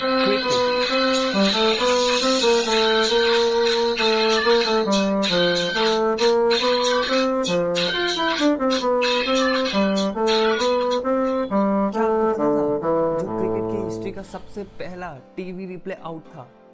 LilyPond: \new Staff \with { instrumentName = "bassoon" } { \time 4/4 \tempo 4 = 136 c'4 b4 c'4 g8 a8 | b4 c'8 ais8 a4 ais4~ | ais4 a4 ais8 a8 g4 | f4 a4 ais4 b4 |
c'4 f4 f'8 e'8 d'8 c'8 | b4 c'4 g4 a4 | b4 c'4 g4 a4 | d4 e4 a,2 | }